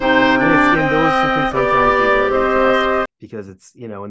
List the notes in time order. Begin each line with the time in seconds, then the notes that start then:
0.00 C3 D#4 C5 G5
0.38 D4 D5
0.75 C4 D#5
1.51 B3 G4 D5
2.29 C4 C5 D#5